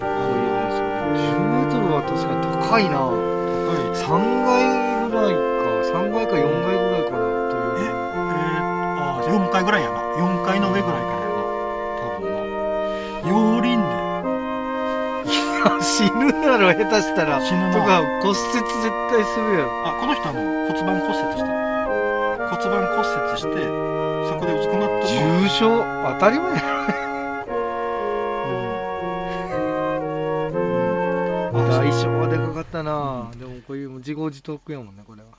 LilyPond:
<<
  \new Staff \with { instrumentName = "clarinet" } { \time 4/4 \tempo 4 = 59 ais'2. a'4 | ais'4 c''4 d''4 f''4~ | f''4 d''2. | dis''4 d''4 dis''4 f''4 |
g''4 a''4 ais''2 | g''4 gis''8 g''8 f''4 dis''4 | c''4 f''2 cis''4~ | cis''4 dis''8 cis''8 c''4 ais'4 | }
  \new Staff \with { instrumentName = "flute" } { \time 4/4 g'4 f'4 g'4 f'4 | g'4 f'2. | a'4 ais'2.~ | ais'4 gis'4 c''4 ais'4~ |
ais'4 c''4 d''2 | ais'4 dis''8 c''8 d''4 ais'4 | gis'2. ais'4~ | ais'4 c''8 ais'8 a'4 f'4 | }
  \new Staff \with { instrumentName = "trombone" } { \time 4/4 d'2 c'2 | d'4 c'4 ais4 c'4 | f'1 | dis'4 f'4 dis'4 f'4 |
dis'2 f'2 | dis'2 ais'8 gis'8 g'4 | dis'4 cis'2 f'4 | fis'2 c'8 cis'16 dis'16 cis'4 | }
  \new Staff \with { instrumentName = "tuba" } { \time 4/4 g4 d4 e4 f4 | g4 a4 ais4 a4 | f4 ais4 f4 gis4 | g4 f4 c'4 d'4 |
dis'4 c'4 ais2 | dis'8 d'8 c'8 gis8 ais4 dis4 | gis4 cis4 cis'4 ais8 gis8 | fis8 f8 dis4 f4 ais,4 | }
>>